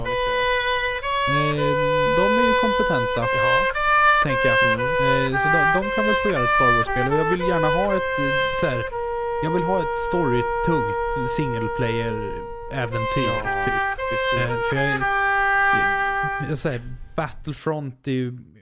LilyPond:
\new Staff \with { instrumentName = "oboe" } { \time 4/4 \tempo 4 = 116 b'2 cis''4 b'4~ | b'2~ b'16 c''4 d''8.~ | d''16 c''4 b'4 g'4 c''8.~ | c''16 d''4 g'8 a'8 b'4 c''8.~ |
c''4~ c''16 ais'2~ ais'8.~ | ais'1~ | ais'4 c''4 g'4 c''4 | ais'8 gis'8 g'2. | }